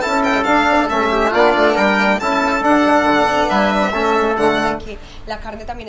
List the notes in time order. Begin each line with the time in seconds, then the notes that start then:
0.00 C#4 E4 A4 A5
0.23 G5
0.43 D4 F5
0.89 A3 C#4 E5
1.11 G4
1.30 A#3 D4 F4 D5
1.54 A3
1.75 G3 A#4 G5
2.19 C#4 E4 A4 A5
2.61 D4 F#5
3.03 D3
3.48 G3 B4 E5
3.92 A3 C#4 A4
4.36 D3 A3 F#5